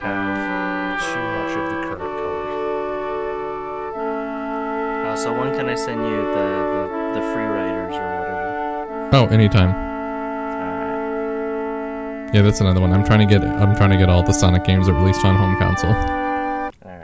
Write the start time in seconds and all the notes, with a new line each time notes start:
0.00 G3 D4 G4 B4
0.46 F#3
0.98 E3 E4 C#5
1.96 D3 F#4 A4 D5
3.92 A3 C#4 E5
5.89 D4 F#4 D5
6.86 C#4 E4 E5
7.87 D4 F#5
8.86 A3 C#4 E5
12.79 D4 F#5
14.74 F4 D5 A5
15.72 B3 D4 G5